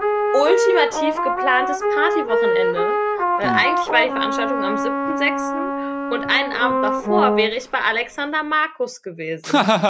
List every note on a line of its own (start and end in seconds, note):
0.00 0.45 G#4
0.45 0.90 A#4
0.95 1.16 D#4
1.16 1.37 F4
1.37 1.80 F#4
1.80 2.26 G#4
2.28 2.74 A#4
2.75 3.19 G#4
3.19 3.41 F4
3.44 3.63 F#4
3.63 3.86 F4
3.90 4.07 D#4
4.07 6.57 C#4
6.58 7.04 C4
7.05 7.50 G#3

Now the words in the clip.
ultimativ geplantes Partywochenende. Weil Hm. eigentlich war die Veranstaltung am 7.6. und einen Abend davor wäre ich bei Alexander Markus gewesen.